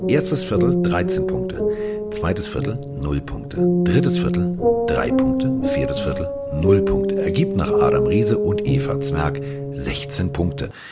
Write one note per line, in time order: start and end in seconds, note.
0.00 0.51 F#3
0.55 1.04 F3
1.04 1.54 F#3
1.58 2.56 G#3
2.56 3.55 C#3
3.55 4.57 F3
4.61 5.09 A#3
5.09 5.60 C4
5.61 6.62 C#4
6.62 7.64 G3
7.64 8.66 G#3
8.67 10.70 C#3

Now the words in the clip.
Erstes Viertel 13 Punkte. Zweites Viertel 0 Punkte. Drittes Viertel drei Punkte, viertes Viertel, mhm. null Punkte. Ergibt nach Adam Riese und Eva Zwerg 16 Punkte.